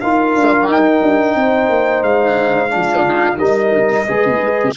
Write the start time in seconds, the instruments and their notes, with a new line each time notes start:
0.00 tuba D#4, trombone F4, horn A#4, trumpet F5
0.35 tuba D4
0.67 tuba D#4, trombone D#4, trumpet G5
1.02 tuba D4
1.35 tuba C4, horn C5
1.69 tuba A#3
2.02 tuba G#3, trumpet F5
2.69 trombone D4, horn F4
3.38 tuba G3, trombone D#4, horn A#4, trumpet D#5
4.06 tuba G#3, trombone G#4, horn B4